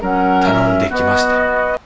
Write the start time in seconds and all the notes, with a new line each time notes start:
0.00 F#3 C#4 A#4 F#5
0.45 E5
0.88 B3 F#4 D#5